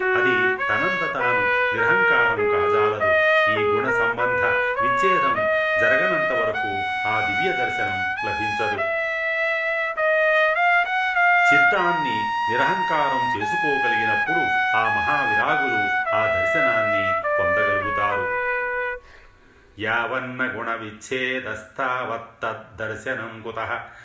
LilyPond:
\new Staff \with { instrumentName = "trumpet" } { \time 4/4 \tempo 4 = 101 fis'4 cis''4 b'4 ais'4 | gis'4 dis''4 gis'8 ais'8 b'4 | cis''4 dis''2 fis''4~ | fis''4.~ fis''16 gis''4 e''4~ e''16~ |
e''8. dis''4 f''8 fis''8 f''4 ais''16~ | ais''2~ ais''8 gis''4. | fis''4 gis''4 fis''4 e''4~ | e''4 d''4 cis''8 b'4. | }